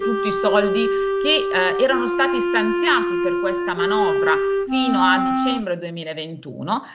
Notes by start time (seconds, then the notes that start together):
0.00 G4
1.88 F4
3.75 G4
4.67 C4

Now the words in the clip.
tutti i soldi che uh, erano stati stanziati per questa manovra fino a dicembre 2021.